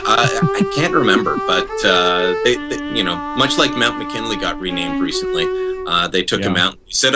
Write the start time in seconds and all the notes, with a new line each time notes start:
0.00 G4
0.85 F#4
1.24 G4
1.68 A4
2.53 D4
4.67 C#4
5.10 F#4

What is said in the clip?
I, I can't remember, but uh, they, they, you know, much like Mount McKinley got renamed recently, uh, they took Yeah. him out. Said,